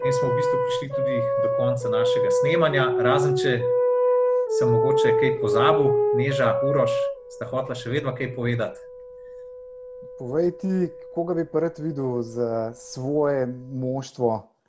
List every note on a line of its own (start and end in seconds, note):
0.00 0.87 B4
0.90 1.79 C#5
1.81 2.68 B4
2.68 3.57 F#4
3.57 4.47 B4
4.47 5.36 A4
5.36 6.26 G#4
6.28 7.14 C#5
7.14 13.86 B4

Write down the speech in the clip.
tem smo v bistvu prišli tudi do konca našega snemanja, razen če sem mogoče kaj pozabil, Neža, Uroš, sta hotla še vedno kaj povedati. Povej ti, koga bi pa rad videl za svoje moštvo,